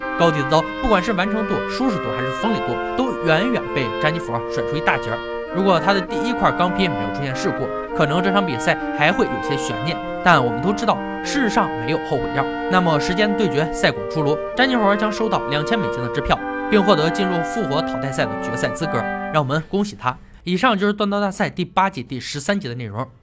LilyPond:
<<
  \new Staff \with { instrumentName = "flute" } { \time 4/4 \tempo 4 = 99 c''2 d''4 dis''4 | f''4 d''4 c''4 d''4~ | d''4 dis''4 f''2 | dis''4 f''4 g''2 |
f''2 g''2 | f''2. d''4 | dis''4 d''2 g''4 | f''4 e''4 d''2 | }
  \new Staff \with { instrumentName = "oboe" } { \time 4/4 g'4 c''4 b'4 c''4~ | c''4 ais'4 c''4 ais'4~ | ais'4. a'8 ais'4 b'4 | g'8 dis'8 ais'2 c''4~ |
c''4 ais'2.~ | ais'1 | c''4 ais'2 g'4~ | g'2 a'4 g'4 | }
  \new Staff \with { instrumentName = "clarinet" } { \time 4/4 dis'2 g'2 | f'1~ | f'4 dis'4 d'2 | dis'8 gis'8 d'4 dis'2~ |
dis'4 d'4 dis'2 | d'2. g'4 | f'2. d'4~ | d'4 c'2 b4 | }
  \new Staff \with { instrumentName = "bassoon" } { \time 4/4 c'4 gis4 g4 c'4 | a4 ais4 a4 ais4~ | ais4 c'4 ais8 gis8 g4 | c'4 ais4 dis'8 d'8 c'8 ais8 |
gis8 f8 ais8 gis8 g8 f8 dis4 | ais1 | a4 ais2 b4~ | b4 c'4 fis4 g4 | }
>>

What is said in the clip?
高迪的刀不管是完成度、舒适度还是锋利度，都远远被詹妮弗甩出一大截。如果他的第一块钢坯没有出现事故，可能这场比赛还会有些悬念。但我们都知道，世上没有后悔药。那么时间对决赛果出炉，詹妮弗将收到两千美金的支票。并获得进入复活淘汰赛的决赛资格，让我们恭喜他。以上就是断刀大赛第八季第十三集的内容。